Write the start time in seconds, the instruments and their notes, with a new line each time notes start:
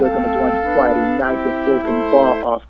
0.00 bassoon A3, clarinet C4, oboe A4, flute F5
0.62 bassoon B3, clarinet D4
1.23 bassoon C4, clarinet E4, oboe G4, flute E5
1.82 bassoon A3, oboe C5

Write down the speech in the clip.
we're going to do on Friday night with open bar off